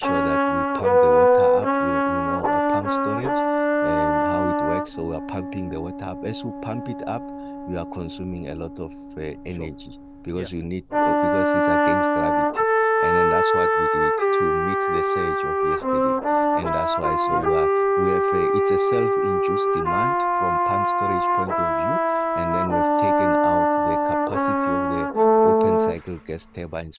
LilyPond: \new Staff \with { instrumentName = "trombone" } { \time 4/4 \tempo 4 = 74 cis'4 b4 cis'4 d'8 cis'8 | d'2 cis'2~ | cis'1~ | cis'4. d'2 a'8~ |
a'4. g'2 c'8 | d'8 e'8 f'8 g'2~ g'8~ | g'8 f'2 e'4. | d'2 cis'4 a4 | }